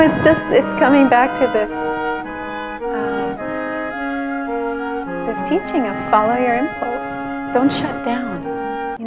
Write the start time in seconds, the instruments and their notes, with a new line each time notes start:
0.00 bassoon G#3, clarinet D#4, oboe G#4, flute B4
0.54 bassoon G3, oboe A#4, flute D#5
1.11 bassoon G#3, oboe B4, flute F5
1.66 bassoon D#3, oboe A#4, flute F#5
2.23 bassoon G#3, oboe B4, flute G#5
2.78 bassoon A#3, clarinet C#4, oboe A#4, flute F#5
3.36 bassoon C4, clarinet D#4, oboe G#4, flute D#5
3.91 clarinet C#4, bassoon C#4, flute F5
4.46 bassoon A#3, oboe A#4
4.77 flute F#5
5.05 bassoon F3, oboe G#4, flute G#5
5.35 bassoon F#3
5.59 bassoon G#3, clarinet C4, flute D#5
6.69 bassoon C#3, flute F5
6.75 clarinet C#4
7.86 bassoon C#4
8.40 bassoon A#3, oboe A#4, flute G5